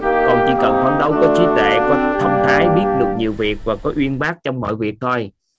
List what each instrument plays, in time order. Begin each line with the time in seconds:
0.00 bassoon D#3, clarinet A#3, oboe G4, flute G4
0.56 bassoon C3, oboe D#4
1.06 bassoon D3, clarinet A3, oboe D4, flute F#4
1.61 clarinet A#3
1.86 clarinet C4
2.12 bassoon G2, clarinet A#3, flute G4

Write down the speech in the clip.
con chỉ cần phấn đấu có trí tuệ có thông thái biết được nhiều việc và có uyên bác trong mọi việc thôi.